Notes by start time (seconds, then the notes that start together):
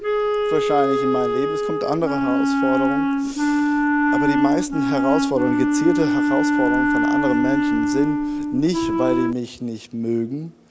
0.00 G#4
2.01 C#4
3.34 D4
4.67 C#4
5.33 D4
8.70 E4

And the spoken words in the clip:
wahrscheinlich in meinem Leben, es kommt andere Herausforderungen, aber die meisten Herausforderungen, gezielte Herausforderungen von anderen Menschen sind nicht, weil die mich nicht mögen,